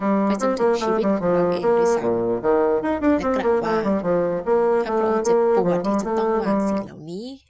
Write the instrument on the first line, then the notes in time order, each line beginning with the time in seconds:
bassoon
0.00 G3
0.39 C4
0.57 A#3
0.80 A3
1.01 G3
1.20 F3
1.61 A#3
2.00 A#2
2.42 D#3
2.82 D#4
3.01 D4
3.21 C4
3.42 A#3
3.63 A3
3.83 G3
4.02 F3
4.45 A#3
4.86 A3
5.23 A#3
5.63 F3
5.83 G3
6.03 A3
6.43 G3